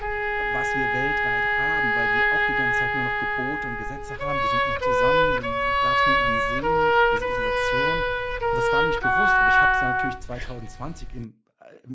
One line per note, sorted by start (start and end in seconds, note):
0.00 4.19 G#4
4.19 4.79 C#5
4.80 5.40 B4
5.42 6.62 C#5
6.62 7.20 A#4
7.20 8.40 B4
8.41 9.01 A#4
9.01 10.21 F#4